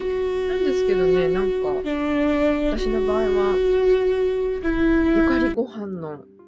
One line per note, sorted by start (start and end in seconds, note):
0.00 1.84 F#4
1.84 2.77 D4
2.77 4.62 F#4
4.62 5.54 E4